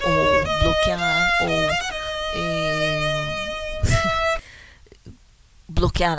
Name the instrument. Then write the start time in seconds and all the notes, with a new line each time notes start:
violin
0.00 C#5
0.45 D#5
0.98 F5
1.47 D#5
1.69 F5
1.80 F#5
1.90 D#5
3.90 E5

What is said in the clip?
ou bloquear ou é, bloquear